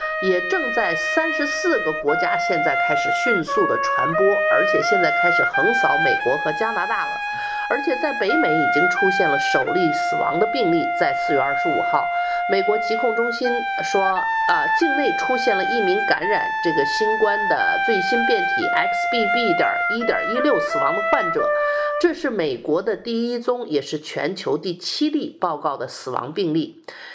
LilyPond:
\new Staff \with { instrumentName = "trumpet" } { \time 4/4 \tempo 4 = 87 dis''2. f''4~ | f''4 cis''4 dis''4 f''4 | g''4 gis''2. | f''4 g''4 f''2~ |
f''2.~ f''8 g''8~ | g''8 a''4 g''2 a''8~ | a''4. g''4. f''4~ | f''4 e''8 d''8 e''4 d''4 | }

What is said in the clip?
也正在三十四个国家现在开始迅速的传播，而且现在开始横扫美国和加拿大了。而且在北美已经出现了首例死亡的病例，在四月二十五号，美国疾控中心说。啊，境内出现了一名感染这个新冠的最新变体 XBB. 点一点一六死亡的患者，这是美国的第一宗，也是全球第七例报告的死亡病例。